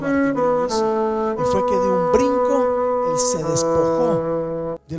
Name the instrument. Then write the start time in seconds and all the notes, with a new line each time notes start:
bassoon
0.00 C#4
0.34 B3
0.68 A3
1.35 B3
3.41 E3